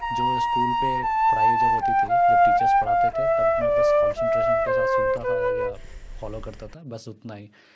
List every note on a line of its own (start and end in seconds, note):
0.00 1.02 A#5
1.02 1.80 A5
1.80 2.07 G5
2.08 2.58 F5
2.58 2.84 G5
2.85 3.11 F5
3.12 3.60 E5
3.60 4.13 D5
4.16 4.66 E5
4.66 5.18 C5
5.22 5.74 B4